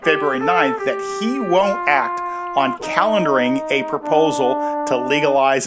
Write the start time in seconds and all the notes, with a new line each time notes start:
0.03 G4
0.40 A4
0.78 G4
1.60 F4
2.82 D#4
4.01 D4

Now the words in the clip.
February 9th that he won't act on calendaring a proposal to legalize